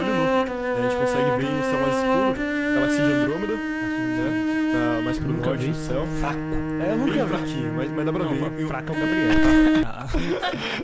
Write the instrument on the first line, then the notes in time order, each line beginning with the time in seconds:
cello
0.00 C4
0.47 B3
1.41 C4
2.36 D4
3.29 D#4
5.18 D#3
8.92 D#4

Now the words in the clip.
olho nu. Né? A gente consegue ver em um céu mais escuro, galáxia de Andrômeda, né? Na, mais pro Nunca norte vi. do céu. Fraco. É, eu Bem nunca vi. fraquinho, mas, mas dá pra Não, ver. em- fraco é o Gabriel. Ah,